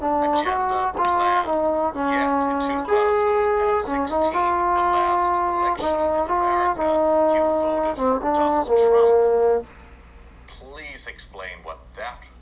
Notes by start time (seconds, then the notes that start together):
0.00 D4
0.45 F#4
0.97 F4
1.45 D#4
1.94 C#4
2.87 G#4
3.86 C#4
4.10 D#4
4.33 F4
5.80 D#4
6.28 F4
6.76 D#4
7.96 C4
8.22 D4
8.66 A#3